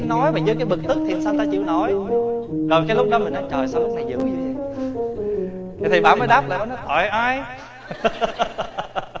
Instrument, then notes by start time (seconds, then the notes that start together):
tuba
0.00 D#3
0.84 D#4
1.25 D4
1.61 D#4
1.85 G3
2.08 A#3
2.48 D#3
2.88 G#3
3.29 C#4
3.51 C4
3.72 A#3
4.16 C4
4.54 C#4
4.75 C4
4.94 A#3
5.16 G#3
5.34 F#3
5.79 G#3
6.18 C#3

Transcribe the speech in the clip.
nói mà với cái bực tức thì sao ta chịu nổi? Rồi cái lúc đó mình nói trời sao lúc này dữ vậy? Thì bảo mới đáp lại nó tội ai